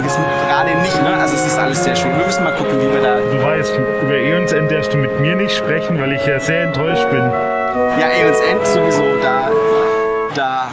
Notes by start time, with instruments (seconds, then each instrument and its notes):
0.00 tuba C#3, trombone F4, horn C#5
0.06 trumpet G#5
0.88 tuba D#3, trombone F#4, trumpet F#5
1.32 horn C5
1.73 tuba F3, trombone G#4, horn C#5, trumpet F5
2.18 tuba F#3
2.58 tuba G#3, horn C5, trumpet D#5
5.99 tuba C#4, trumpet E5
6.05 horn C#5
6.86 tuba A#3, trombone F#4, trumpet F#5
7.32 trumpet E5
7.73 tuba B3, horn B4, trumpet D#5
8.17 tuba A3
8.59 tuba G#3, trombone E4, trumpet E5
9.45 tuba A3, horn A4, trumpet C#5